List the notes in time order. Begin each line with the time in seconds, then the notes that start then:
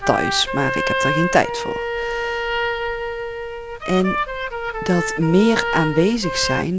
0.00 G4
0.46 C5
1.41 A#4
3.80 D#5
4.03 D5
4.26 C5
4.50 A#4
4.73 A4
5.21 A#4
6.22 C5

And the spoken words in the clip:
thuis, maar ik heb daar geen tijd voor. En dat meer aanwezig zijn,